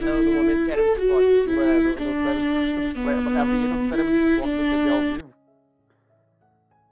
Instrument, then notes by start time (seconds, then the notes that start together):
viola
0.00 E4
0.72 A4
0.97 F#4
1.47 E4
1.98 D4
2.95 B3
3.93 E4
4.43 D4